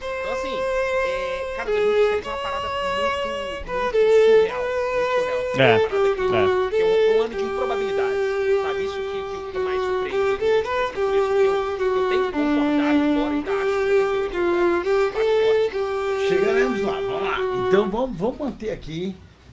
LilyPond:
\new Staff \with { instrumentName = "violin" } { \time 4/4 \tempo 4 = 107 c''2. gis'4 | cis''2~ cis''8 b'8 a'4 | b'2 a'8 g'8 fis'4 | a'4 g'2.~ |
g'4 fis'4 g'8 a'8 b'8 g'8~ | g'4 fis'4 d'2 | g'4. f'4 g'8 a'4 | g'2. fis'4 | }